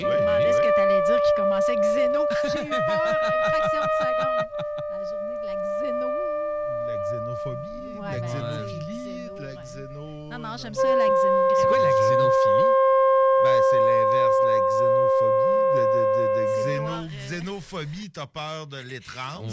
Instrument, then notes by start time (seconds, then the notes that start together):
saxophone
0.00 D5
2.69 D#5
4.46 D5
10.75 C5